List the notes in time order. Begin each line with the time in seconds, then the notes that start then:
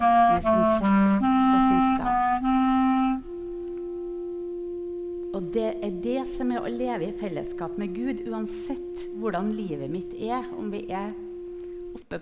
0.00 A#3
0.43 A3
0.80 G3
1.20 C4
2.01 B3
2.40 C4
3.20 F4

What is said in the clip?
med sin kjepp og sin stav. Og det er det som er å leve i fellesskap med Gud, uansett hvordan livet mitt er. Om vi er oppe